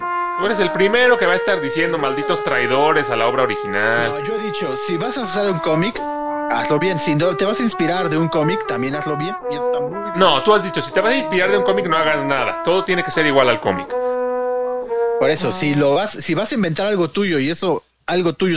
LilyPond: \new Staff \with { instrumentName = "trombone" } { \time 4/4 \tempo 4 = 121 f'4 dis'4 ais'2 | gis'1~ | gis'2~ gis'8 fis'8 e'4 | d'2~ d'8 g'4 fis'8 |
g'8 e'8 a'8 g'8 fis'4 b4 | e'2 dis'4 b4 | dis'4 e'4 fis'8 e'8 dis'8 cis'8 | b2 ais4 fis4 | }